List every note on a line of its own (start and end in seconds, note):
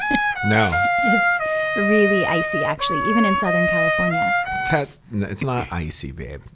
0.00 0.34 G#5
0.35 0.69 F#5
0.71 1.39 F5
1.39 2.75 D#5
2.78 3.44 C#5
3.44 4.10 D#5
4.10 4.44 F5
4.45 4.79 F#5